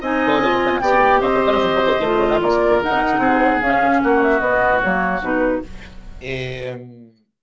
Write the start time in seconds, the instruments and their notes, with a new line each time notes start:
0.00 bassoon C4, clarinet D#4, oboe D#5, flute G#5
0.41 clarinet F4
0.80 bassoon B3, clarinet G4, oboe D5, flute G5
1.20 bassoon C4, oboe C5, flute D#5
2.00 bassoon A3, clarinet F4
2.41 bassoon A#3, oboe A#4, flute D5
2.82 bassoon D#4, clarinet D#4, flute F#5
3.18 bassoon C4, oboe G#4
3.61 clarinet C#4, bassoon C#4, flute F5
4.02 bassoon A#3, oboe F#4, flute F#5
4.22 flute E5
4.40 bassoon B3, clarinet B3, flute D#5
4.81 bassoon F#3, clarinet A#3, flute C#5
5.21 bassoon B2, clarinet D#4, flute B4